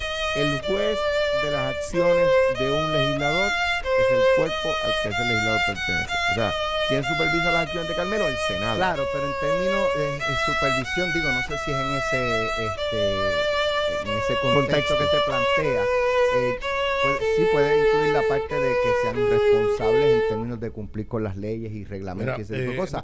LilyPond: \new Staff \with { instrumentName = "violin" } { \time 4/4 \tempo 4 = 94 dis''4 d''2 c''4 | dis''4 f''4 c''4 dis''4 | f''4 fis''8 f''8 dis''4 f''4 | dis''2 cis''2 |
e''4 fis''4 e''2 | d''2 cis''4 d''4 | cis''8 b'4. cis''4 a'4~ | a'4 b'4 gis'4 a'4 | }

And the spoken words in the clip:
El juez de las acciones de un legislador es el cuerpo al que ese legislador pertenece. O sea, ¿quién supervisa las acciones de Carmelo? El Senado. Claro, pero en términos de eh, supervisión, digo, no sé si es en ese, este, en ese contexto, Contexto. que se plantea. eh, puede, sí puede incluir la parte de que sean responsables en términos de cumplir con las leyes y reglamentos Mira, y ese tipo de eh, cosas.